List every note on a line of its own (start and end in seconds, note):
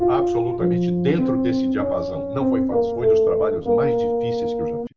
0.00 0.58 F4
0.58 1.17 F3
1.17 1.79 C4
1.79 2.40 C#4
2.40 2.70 C4
2.71 3.01 A#3
3.01 3.62 A3
3.65 4.87 A#3